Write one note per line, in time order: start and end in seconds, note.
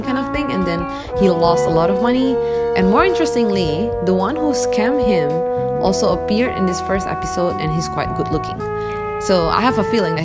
0.00 1.07 C#4
1.09 2.16 B3
2.16 4.30 A#3
4.30 6.44 B3
6.44 8.58 F#4
8.59 9.66 G#4
9.66 10.19 A4